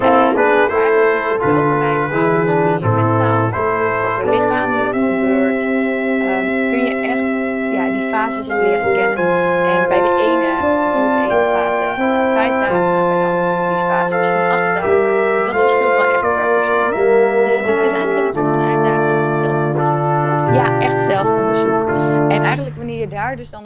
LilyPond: <<
  \new Staff \with { instrumentName = "trumpet" } { \time 4/4 \tempo 4 = 85 a'8 b'8 c''4 b'2 | a'4 c''4 d''4 e''4~ | e''1 | f''4 gis''4 a''2 |
g''2 a''2 | f''4 e''4 f''4 d''4 | e''2 d''2 | a'4 g'4 a'4 f'4 | }
  \new Staff \with { instrumentName = "horn" } { \time 4/4 e'8 gis'8 a'2 gis'4 | e'4 a'4. g'4.~ | g'1 | gis'8 ais'8 c''2 d''4~ |
d''4 c''2.~ | c''4 ais'4 c''4 ais'4~ | ais'4 a'8 g'8 f'2~ | f'2 e'4 d'4 | }
  \new Staff \with { instrumentName = "trombone" } { \time 4/4 c'8 d'8 e'4 f'4 e'8 d'8 | c'4 e'4 d'4 c'4~ | c'1~ | c'4 f'2.~ |
f'4 e'4 f'2 | a'4 g'4 f'2 | ais4 cis'4 a2 | d'2 a2 | }
  \new Staff \with { instrumentName = "tuba" } { \time 4/4 c'8 b8 a4 d4 e4 | a,4 a4 b4 c'4~ | c'1 | gis8 g8 f4 f'8 e'8 d'8 c'8 |
ais4 c'4 f2~ | f4 g4 a4 ais4 | g4 a4 d2~ | d4 b,4 cis4 d4 | }
>>